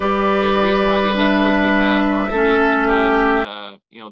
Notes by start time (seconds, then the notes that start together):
0.00 G3 G4 B4 D5
1.14 D4 E5
2.30 A3 C#4 A4
2.87 G4